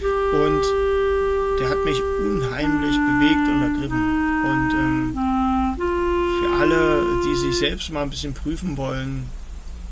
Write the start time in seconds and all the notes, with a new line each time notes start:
0.00 G4
2.60 D4
3.87 D#4
5.12 C4
5.76 F4